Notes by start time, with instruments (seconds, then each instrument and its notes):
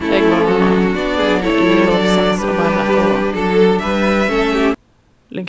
0.00 cello A3, viola C#4, violin E4 A4
0.46 cello F#3, violin F#4
0.95 cello B3, viola D4, violin D5
1.16 violin G#4
1.41 cello A3, viola E4, violin A4 C#5
1.67 cello G3
1.88 cello F#3, viola D4, violin D5
2.37 cello G3, violin G4 B4
3.33 cello F#3, violin A4
3.78 cello G3, violin B4 E5
4.27 cello A3, viola C#4, violin A4
4.53 violin G4